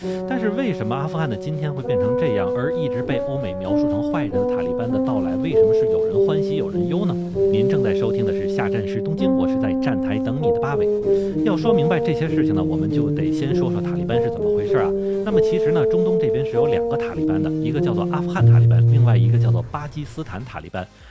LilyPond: \new Staff \with { instrumentName = "tuba" } { \time 4/4 \tempo 4 = 98 fis2. b4~ | b4 cis'4 d'4 b4 | c'4 a4 g4 f4 | g2. c'4~ |
c'4 ais8 gis8 g8 dis8 ais4 | dis4 d8 dis8 f4 ais8 gis8 | g4 a2 ais4 | dis4 f4 ais,2 | }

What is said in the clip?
但是为什么阿富汗的今天会变成这样，而一直被欧美描述成坏人的塔利班的到来，为什么是有人欢？喜有人忧呢。您正在收听的是下站是东京，我是在站台等你的八尾。要说明白这些事情呢，我们就得先说说塔利班是怎么回事啊。那么其实呢，中东这边是有两个塔利班的，一个叫做阿富汗塔利班，另外一个叫做巴基斯坦塔利班。